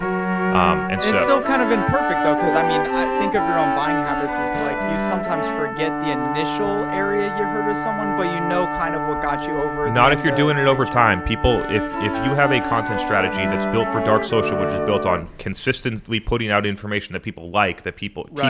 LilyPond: <<
  \new Staff \with { instrumentName = "flute" } { \time 4/4 \tempo 4 = 126 cis''2 d''4 e''8 fis''16 g''16 | fis''4 g''4 a''4 g''4 | fis''2 e''2 | fis''1~ |
fis''1~ | fis''1~ | fis''4 a''8 g''8 fis''2 | e''2 d''2 | }
  \new Staff \with { instrumentName = "trumpet" } { \time 4/4 ais'2 b'4 a'4~ | a'4 g'2 a'4~ | a'4 b'2 a'4~ | a'1~ |
a'1~ | a'1~ | a'2. b'4~ | b'4 a'8 g'8 fis'2 | }
  \new Staff \with { instrumentName = "saxophone" } { \time 4/4 fis'2. e'4 | d'2 c'8 d'8 e'4 | d'2. cis'4 | d'1~ |
d'1~ | d'1~ | d'4 e'4 d'2~ | d'4 cis'4 a2 | }
  \new Staff \with { instrumentName = "cello" } { \time 4/4 fis2 b4 cis'4 | d'4 b4 c'4 cis'4 | d'8 cis'8 b8 a8 g4 a4 | d1~ |
d1~ | d1 | d'4 cis'4 d'8 cis'8 b8 a8 | g4 a4 d2 | }
>>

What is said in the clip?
um, and so, it's still kind of imperfect though, because I mean, I think of your own buying habits. It's like you sometimes forget the initial area you heard of someone, but you know kind of what got you over. Not if you're doing it over time. People, if if you have a content strategy that's built for dark social, which is built on consistently putting out information that people like, that people right.